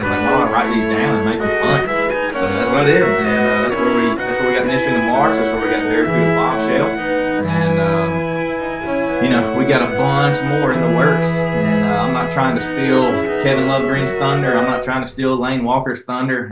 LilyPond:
<<
  \new Staff \with { instrumentName = "trumpet" } { \time 4/4 \tempo 4 = 129 b'4 cis''2 dis''4 | e''8 gis''8 fis''4. e''8 dis''4 | cis''4 fis''4 gis''4 fis''4~ | fis''4 e''4 fis''2 |
gis''1 | fis''2. e''4~ | e''2. fis''4 | e''2. dis''4 | }
  \new Staff \with { instrumentName = "horn" } { \time 4/4 fis'8 gis'8 a'2. | b'4 cis''8 b'8 ais'4 b'4 | ais'4 b'2 cis''4 | b'8 a'8 gis'4 cis''4 b'4~ |
b'2. cis''4~ | cis''4 b'2.~ | b'2.~ b'8 a'8 | gis'4 fis'8 gis'8 ais'4 b'4 | }
  \new Staff \with { instrumentName = "cello" } { \time 4/4 d'4 e'2 fis'4 | e'8 dis'8 cis'4 fis'2 | e'4 fis'4 e'2 | dis'4 e'2 dis'4 |
e'1~ | e'2 dis'4 gis'4~ | gis'2. dis'4 | e'8 dis'8 cis'4 fis'2 | }
  \new Staff \with { instrumentName = "double bass" } { \time 4/4 b4 a2 gis8 fis8 | gis4 ais4 gis8 fis8 b4 | cis'4 dis'4 e'4 a4 | b4 e4 a4 b4 |
e2 e'8 dis'8 cis'8 b8 | a4 b2 e4~ | e2. b4 | cis'8 b8 ais8 gis8 fis4 b4 | }
>>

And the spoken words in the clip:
I was like, why don't I write these down and make them fun? So that's what I did, and uh, that's where we that's where we got Mystery in the Marsh. That's where we got Barracuda Bombshell, and um, you know we got a bunch more in the works. And uh, I'm not trying to steal Kevin Lovegreen's thunder. I'm not trying to steal Lane Walker's thunder.